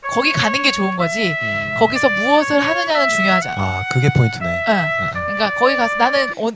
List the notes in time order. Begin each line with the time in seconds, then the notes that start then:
0.02 C#5
0.99 E5
1.94 D5
2.40 C#5
2.94 E5
3.41 F#5
4.40 E5
5.14 D5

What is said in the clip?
거기 가는 게 좋은 거지. 음. 거기서 무엇을 하느냐는 중요하지 않아. 아 그게 포인트네. 응. 그러니까 거기 가서 나는 온-